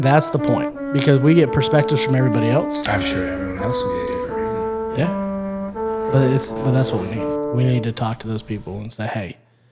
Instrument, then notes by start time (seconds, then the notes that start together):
bassoon
0.00 E4
0.36 D4
0.73 C#4
1.44 A3
2.16 D4
2.86 C#4
3.56 B3
4.28 A3
5.01 G3
5.73 A3
6.45 A2
7.14 D3